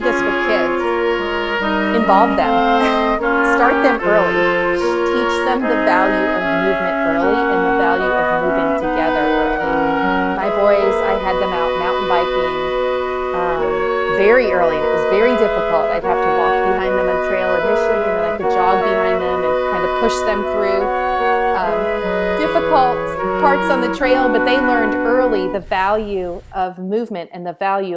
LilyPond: <<
  \new Staff \with { instrumentName = "flute" } { \time 4/4 \tempo 4 = 75 cis''2 dis''4 f''8 dis''8 | cis''4 c''4 cis''4 dis''4 | e''4 fis''4 dis''8 e''8 fis''4~ | fis''4 e''4 dis''2~ |
dis''4 cis''4 dis''4 e''4 | fis''4 dis''4 e''4 fis''8 e''8 | dis''4. e''8 fis''4 e''8 dis''8 | cis''2 b'2 | }
  \new Staff \with { instrumentName = "oboe" } { \time 4/4 gis'4 ais'2 c''4 | f'8 g'8 a'4 ais'4 gis'4~ | gis'4 fis'2 b'4 | ais'4 b'2.~ |
b'4 cis''4 b'2 | cis''4 b'2 cis''4 | b'2 cis''4 b'4~ | b'4 ais'4 fis'2 | }
  \new Staff \with { instrumentName = "clarinet" } { \time 4/4 f'2 dis'8 cis'8 c'4 | cis'4 f'2 dis'4 | cis'2 b8 cis'8 dis'4 | cis'4 gis'4 fis'2~ |
fis'2. gis'4 | fis'2 gis'4 fis'4~ | fis'2. gis'4~ | gis'4 fis'8 e'8 d'2 | }
  \new Staff \with { instrumentName = "bassoon" } { \time 4/4 cis'8 c'8 ais8 gis8 g4 a4 | ais4 f4 ais4 c'4 | cis'4 ais4 b4. dis8 | e8 fis8 gis8 ais8 b2~ |
b4 ais4 b8 ais8 gis4 | ais4 b4 ais8 gis8 ais4 | b2~ b8 ais8 gis8 fis8 | e4 fis4 b,2 | }
>>